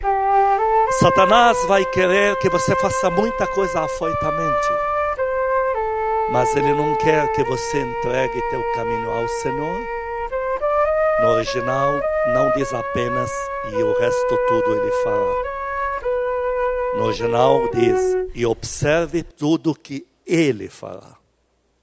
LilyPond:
\new Staff \with { instrumentName = "flute" } { \time 4/4 \tempo 4 = 105 g'4 a'8 c''4 b'8 c''4~ | c''2. d''4~ | d''4 c''4 a'2~ | a'4 ais'2.~ |
ais'2 c''8 d''8 dis''4 | cis''4 dis''4 cis''2 | b'2. cis''4 | b'2 ais'4 fis'4 | }